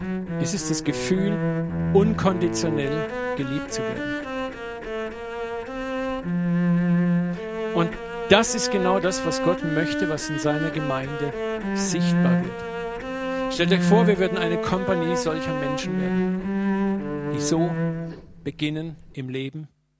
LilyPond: \new Staff \with { instrumentName = "cello" } { \time 4/4 \tempo 4 = 106 fis8 e8 dis8 b,8 e4 e,4 | a,4 a8 b8 cis'8 a8 d'8 c'8 | ais8 a8 ais4 c'4 f4~ | f4 a4 ais4 b4 |
c'4 d'4 dis'8 d'8 c'8 ais8 | a8 g8 f4 ais4 c'4 | f4 a4 b4 c'4 | fis4 g4 d4 e4 | }